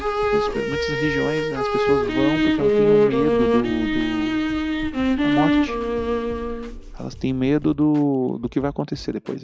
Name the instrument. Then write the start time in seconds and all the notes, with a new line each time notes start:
viola
0.00 G#4
0.53 A#4
1.55 G#4
2.08 D#4
2.58 G#3
3.11 A#3
3.63 D#4
4.93 C4
5.17 D4
5.67 A#3